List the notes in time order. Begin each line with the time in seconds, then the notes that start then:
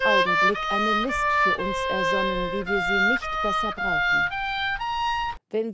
0.00 C5
0.25 D5
0.54 D#5
1.08 D5
1.58 C5
2.65 F5
3.21 D#5
3.77 F5
4.30 G5
4.79 A#5